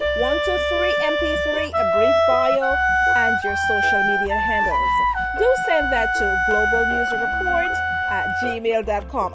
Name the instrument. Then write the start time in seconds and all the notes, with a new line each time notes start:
clarinet
0.00 D5
1.72 E5
2.59 F#5
3.41 G5
4.29 A5
4.71 B5
5.14 F#5